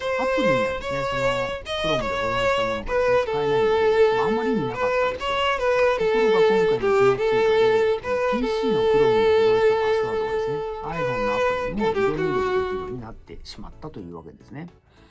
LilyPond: \new Staff \with { instrumentName = "violin" } { \time 4/4 \tempo 4 = 148 c''2 cis''2 | dis''4 cis''2 b'4 | a'2.~ a'8. b'16~ | b'8. cis''4 b'4 a'4~ a'16~ |
a'8. g'4 a'2 b'16~ | b'8. a'2.~ a'16~ | a'2. b'4~ | b'4 a'8 g'8 fis'2 | }